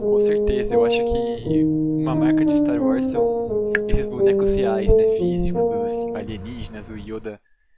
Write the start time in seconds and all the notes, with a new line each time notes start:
0.00 G#3
0.70 A#3
1.46 D#3
2.13 D#4
2.46 D4
2.79 C4
3.14 A#3
3.48 G#3
4.17 G3
4.86 A3
5.19 F3
5.54 A#3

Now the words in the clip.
com certeza. Eu acho que uma marca de Star Wars são esses bonecos reais, né, físicos dos alienígenas, o Yoda